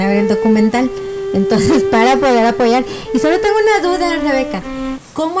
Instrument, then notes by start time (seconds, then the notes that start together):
viola
0.00 A4
0.71 G4
3.05 A4
3.82 D4
4.62 C4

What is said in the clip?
a ver el documental. Entonces, para poder apoyar. Y solo tengo una duda, Rebeca. ¿Cómo